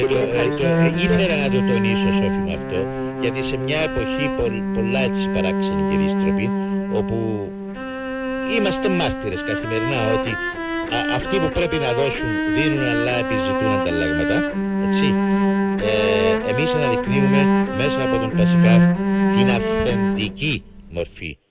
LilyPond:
\new Staff \with { instrumentName = "cello" } { \time 4/4 \tempo 4 = 95 c8 d8 e8 f8 g2 | c2 c'4 g4~ | g1~ | g16 c'2~ c'8 d'8 e'8 c'16~ |
c'16 f'8 e'8 d'8 c'8 ais4 dis'8.~ | dis'16 d'8 c'4~ c'16 d'4 g4~ | g4 a4 b4 g4 | c'4 f4 g4 a8 g8 | }